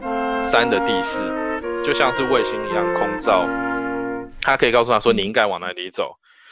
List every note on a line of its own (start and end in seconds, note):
0.00 0.51 A3
0.00 0.53 C4
0.00 0.53 C5
0.00 1.05 F5
0.51 1.05 A#3
0.51 1.07 C#4
0.51 1.33 A#4
1.05 1.61 C4
1.05 1.61 D#4
1.05 1.58 D#5
1.35 1.61 A4
1.61 2.14 A#3
1.61 2.14 F4
1.61 2.69 A#4
1.61 2.13 C#5
2.13 2.67 D#3
2.13 2.68 F#4
2.13 3.20 C5
2.68 3.22 F3
2.68 2.95 F4
2.68 3.22 A4
2.96 3.21 D#4
3.21 4.29 A#2
3.21 4.28 C#4
3.21 4.29 F4
3.21 4.28 A#4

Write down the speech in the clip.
山的地势就像是卫星一样空照，他可以告诉他说，你应该往哪里走。